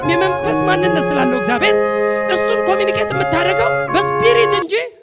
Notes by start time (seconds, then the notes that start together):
0.00 C#3 F4 C#5 G#5
0.42 D#3 F#4
0.80 F3 G#4
1.19 F#3
1.56 G#3 C5 D#5
3.10 C#3 C#5 F5
3.87 F4 G#4 C#5